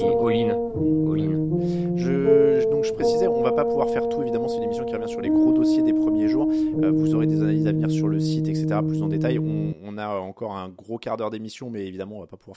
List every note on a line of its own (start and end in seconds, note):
0.00 0.75 A#3
0.75 1.50 D#3
1.50 2.23 F3
2.23 2.98 A3
3.00 5.24 A#3
5.24 6.73 D#4
6.73 9.73 D#3